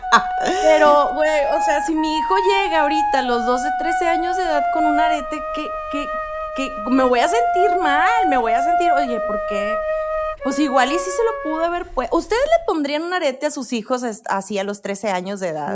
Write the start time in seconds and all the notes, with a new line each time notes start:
0.00 F#5
1.24 G#5
1.94 A#5
2.58 G#5
3.23 F#5
4.51 F5
5.16 D#5
7.12 F5
7.77 F#5
8.44 F5
9.05 D#5
10.39 C#5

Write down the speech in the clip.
Pero, güey, o sea, si mi hijo llega ahorita a los 12, 13 años de edad con un arete, que, que, que me voy a sentir mal, me voy a sentir, oye, ¿por qué? Pues igual y si se lo pudo haber puesto. ¿Ustedes le pondrían un arete a sus hijos así a los 13 años de edad?